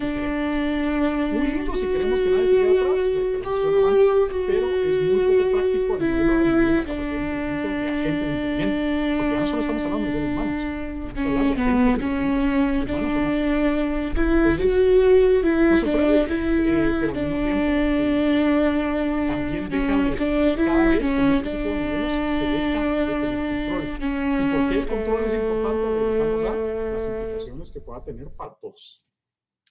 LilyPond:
\new Staff \with { instrumentName = "viola" } { \time 4/4 \tempo 4 = 70 d'2 fis'2 | g'4 fis'2 e'4 | d'1~ | d'4 cis'8 b8 cis'4 d'4~ |
d'8 e'8 fis'4 e'8 d'8 e'4 | d'2. cis'8 d'8 | e'8 cis'8 d'2. | cis'4 a2. | }